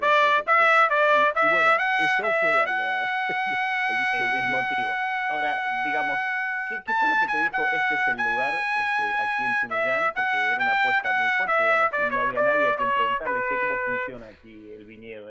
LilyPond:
\new Staff \with { instrumentName = "trumpet" } { \time 4/4 \tempo 4 = 136 d''4 e''4 d''4 e''4 | fis''4 e''4 fis''2~ | fis''1~ | fis''2.~ fis''8 a''8~ |
a''8 gis''8 fis''4. gis''4.~ | gis''2 e''4 fis''4 | g''4 fis''4 e''4 d''8 cis''8 | d''4 cis''4 b'2 | }